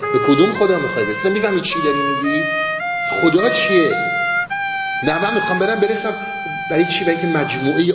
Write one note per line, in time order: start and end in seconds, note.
0.02 0.54 G#4
0.54 1.66 C5
1.70 2.23 C#5
2.23 2.79 D#5
2.79 3.35 F5
3.37 3.90 D#5
3.90 4.46 F5
4.49 5.03 G5
5.03 5.59 G#5
5.61 7.85 G5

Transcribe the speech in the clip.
به کدوم خدا می‌خوای برسم؟ می‌فهمی چی داری میگی؟ خدا چیه؟ نه من می‌خوام برم برسم برای چی؟ برای که مجموعه